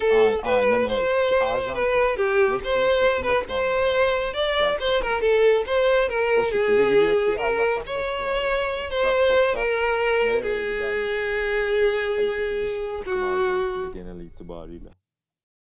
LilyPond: \new Staff \with { instrumentName = "violin" } { \time 4/4 \tempo 4 = 138 a'4 b'4 c''2 | b'4 g'4 c''4. b'8 | c''2 d''4 c''8 ais'8 | a'4 c''4 ais'4 gis'4~ |
gis'4 ais'4 cis''2~ | cis''8 c''4. ais'2 | gis'1~ | gis'2 fis'2 | }